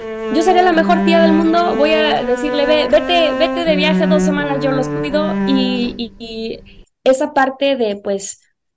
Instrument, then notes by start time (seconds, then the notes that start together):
cello
0.00 A3
0.74 G3
1.45 A3
2.17 B3
2.91 C4
3.66 F#3
4.37 D3
5.10 G3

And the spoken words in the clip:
Yo seré la mejor tía del mundo, voy a decirle, Ve, vete, vete de viaje dos semanas, yo los cuido y, y esa parte de pues